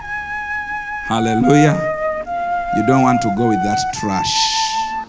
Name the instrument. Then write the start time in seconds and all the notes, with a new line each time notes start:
flute
0.00 G#5
1.12 F#5
1.42 F5
1.66 D#5
2.25 F5
3.35 F#5
3.94 A5